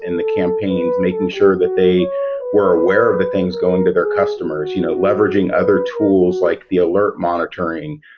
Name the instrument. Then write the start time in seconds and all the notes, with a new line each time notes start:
horn
0.00 A4
0.66 B4
1.09 A4
1.32 G4
1.54 F#4
1.96 C#5
2.40 B4
3.50 A#4
3.93 G#4
4.36 F#4
5.48 B4
5.92 A#4
6.14 F#4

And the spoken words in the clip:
and the campaigns, making sure that they were aware of the things going to their customers. You know, leveraging other tools like the alert monitoring.